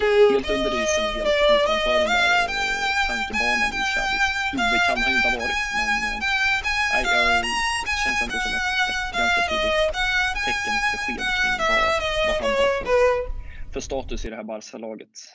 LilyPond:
\new Staff \with { instrumentName = "violin" } { \time 4/4 \tempo 4 = 145 gis'4 dis''2 d''4 | dis''4 f''4 g''2 | gis''4 g''2 f''4 | g''4 gis''2 g''4 |
gis''4 f''4 ais''4 gis''4 | fis''2 f''4 dis''4 | fis''4 gis''2 fis''4 | e''4 dis''4 cis''4 b'4 | }